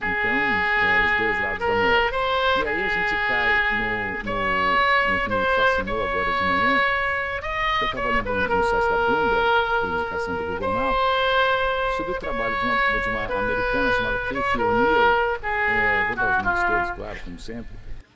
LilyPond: \new Staff \with { instrumentName = "oboe" } { \time 4/4 \tempo 4 = 113 gis'2. ais'4 | c''4 gis'2. | cis''2 c''4 cis''4~ | cis''2 dis''4 cis''8 b'8 |
ais'1 | c''2. cis''4~ | cis''4 b'2 cis''8 ais'8~ | ais'4 gis'4. fis'8 f'4 | }